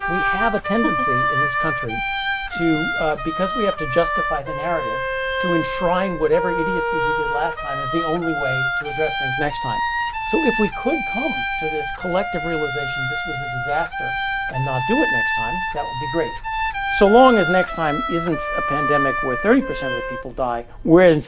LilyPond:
\new Staff \with { instrumentName = "oboe" } { \time 4/4 \tempo 4 = 95 g'4 d''2 g''4 | f''4 dis''4 d''4 c''4~ | c''2 ais'2 | dis''4 f''4 g''4 ais''4 |
a''4 g''2 f''4~ | f''2 g''4 a''4~ | a''4 ais''4 a''8 g''8 f''4 | e''4 d''2 c''4 | }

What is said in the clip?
We have a tendency in this country to, uh, because we have to justify the narrative, to enshrine whatever idiocy we did last time as the only way to address things next time. So if we could come to this collective realization this was a disaster and not do it next time, that would be great so long as next time isn't a pandemic where 30% of the people die, whereas